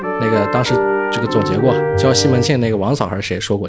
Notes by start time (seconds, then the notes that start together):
0.00 F#3 D4 A4 D5
0.34 C5
0.64 G3 D4 G4 A#4
1.23 D3 C4 F#4 A4
1.58 A#3 G4
1.88 G2 D4